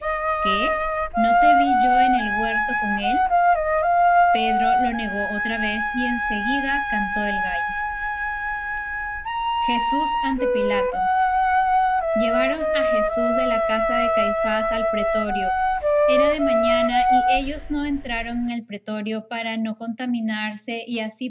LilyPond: \new Staff \with { instrumentName = "flute" } { \time 4/4 \tempo 4 = 110 dis''2 f''4 fis''4 | gis''4. fis''8 f''8 dis''8 f''4 | fis''4 gis''2.~ | gis''1~ |
gis''4 ais''2 b'4 | fis''2 e''4 dis''4 | e''1 | fis''4 d''4 e''4 fis''4 | }